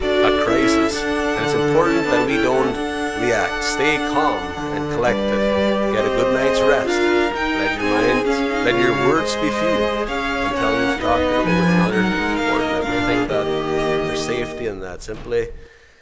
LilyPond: <<
  \new Staff \with { instrumentName = "violin" } { \time 4/4 \tempo 4 = 131 d''4 e''4 fis''2 | a''4 g''8 fis''2~ fis''8~ | fis''2. d''4~ | d''4 dis''2 f''4 |
g''4 gis''4 f''2 | dis''2 f''4 fis''4 | dis''4 gis''4 fis''4 f''8 dis''8 | f''4 dis''2. | }
  \new Staff \with { instrumentName = "violin" } { \time 4/4 a'1~ | a'1~ | a'2. b'4~ | b'4 c''2 ais'4~ |
ais'4 gis'2 cis''4 | c''2 cis''2 | b'2 ais'2~ | ais'8 gis'8 g'2. | }
  \new Staff \with { instrumentName = "viola" } { \time 4/4 fis'4 e'4 d'2 | e'8 d'8 e'8 cis'8 d'2~ | d'1 | g'2 gis'4 f'4 |
dis'2 cis'8 dis'8 f'8 fis'8 | gis'2. cis'4 | dis'4. d'8 dis'2 | d'4 ais2. | }
  \new Staff \with { instrumentName = "cello" } { \time 4/4 d'4 cis'4 d'4 d4 | cis'8 b8 cis'8 a8 d'2~ | d'2 d4 g4~ | g4 c'2 d'4 |
dis'4 c'4 cis'4 cis4 | gis2 cis'4 ais4 | b4 f4 fis8 gis8 ais4 | ais,4 dis2. | }
>>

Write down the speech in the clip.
a crisis, and it's important that we don't react. Stay calm and collected. Get a good night's rest. Let your mind, let your words be few until you've talked it over with another board member. I think that there's safety in that. Simply